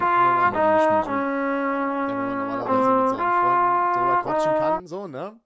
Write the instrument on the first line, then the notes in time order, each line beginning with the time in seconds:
trombone
0.00 F4
0.54 D#4
1.06 C#4
2.67 C4
3.18 F4
4.27 D#4